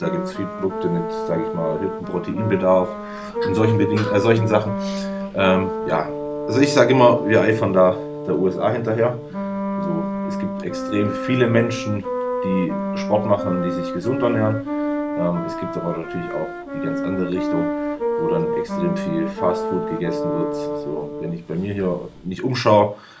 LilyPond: \new Staff \with { instrumentName = "bassoon" } { \time 4/4 \tempo 4 = 90 fis8 gis8 a2 gis8 fis8 | gis4 ais4 b8 fis8 g4 | a4 d2.~ | d2 g2 |
c'2 b4 g4 | c'4 cis'4 d'4 e'4 | f'4 cis'4 d'4 ais4 | g4 a4 d2 | }